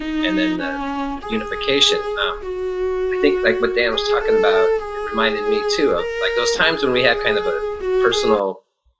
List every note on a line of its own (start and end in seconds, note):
0.00 0.59 D#4
0.59 1.19 C#4
1.21 2.41 G#4
2.42 3.92 F#4
3.92 4.21 G#4
4.21 4.79 A4
4.79 5.98 G#4
5.98 6.58 A#4
6.60 7.80 G#4
7.81 8.11 F#4
8.11 8.39 G#4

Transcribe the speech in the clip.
and then the unification. Um, I think like what Dan was talking about, it reminded me too of like those times when we have kind of a personal